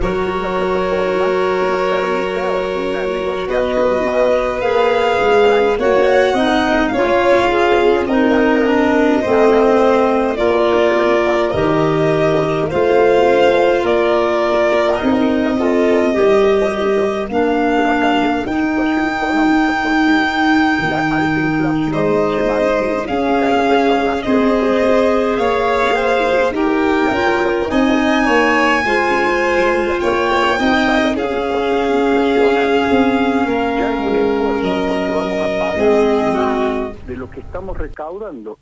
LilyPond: <<
  \new Staff \with { instrumentName = "violin" } { \time 4/4 \tempo 4 = 52 cis''2. dis''4 | f''4 fis''4 f''4 dis''4~ | dis''4 d''4 dis''4 f''4 | d''4 dis''2 f''4 |
g''2. dis''4 | f''4 dis''4 f''4 g''4 | gis''2 g''4 f''4~ | f''2 dis''2 | }
  \new Staff \with { instrumentName = "violin" } { \time 4/4 ais'2. b'4~ | b'4 cis''8 dis''8 cis''8 gis'8 ais'4 | c''4 ais'2 c''4 | ais'4. a'8 ais'2~ |
ais'2. c''4 | gis'4 c''4 cis''8 c''8 ais'4 | dis''8 cis''8 c''4 cis''8 dis''8 gis'4~ | gis'4 ais'2 gis'8 fis'8 | }
  \new Staff \with { instrumentName = "clarinet" } { \time 4/4 fis'1 | gis'4 fis'8 dis'8 f'4 dis'8 d'8 | c'4 f'4 g'4 f'4~ | f'4 dis'8 f'8 g'4 d'4 |
dis'1 | cis'4 gis'2 g'8 f'8 | dis'4 f'4. dis'8 cis'4~ | cis'2. c'4 | }
  \new Staff \with { instrumentName = "tuba" } { \time 4/4 fis2. b4 | ais8 gis8 ais8 c'8 cis'4 c'4 | a4 ais4 dis4 a4 | ais4 c'4 g4 ais4 |
dis'2 dis4 gis4 | cis'4 c'4 ais4 dis'8 cis'8 | c'8 ais8 gis4 ais8 c'8 cis'4~ | cis'8 c'8 ais8 gis8 fis4 gis4 | }
>>